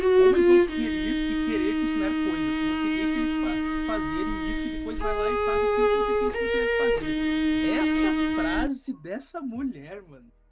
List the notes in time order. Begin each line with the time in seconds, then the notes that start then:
0.00 F#4
0.34 F4
0.68 D#4
5.00 G#4
6.33 A#4
7.01 D#4